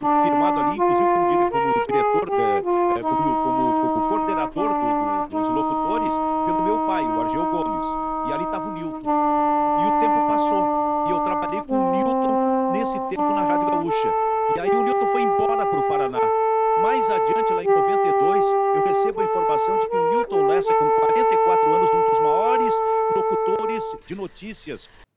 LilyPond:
\new Staff \with { instrumentName = "saxophone" } { \time 4/4 \tempo 4 = 80 d'4 f'4 ais'8 gis'8 g'8 f'8 | dis'2 d'4 dis'4~ | dis'1 | d'2.~ d'8 c'8~ |
c'4. d'4 a'4 g'8~ | g'4. a'2 g'8~ | g'4. a'4 ais'8 g'8 a'8~ | a'1 | }